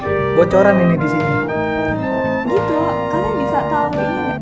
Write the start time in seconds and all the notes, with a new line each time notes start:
0.00 G3 G4 A#4 D5
0.49 C4 C5 D#5
0.96 D4 F4 A#4 F5
1.48 D#4 G5
1.96 C4 C5 A5
2.46 A#3 F4 D5 A#5
3.89 B3 D4
3.96 G5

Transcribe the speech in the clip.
bocoran ini di sini. gitu. Kalian bisa tahu ini nggak?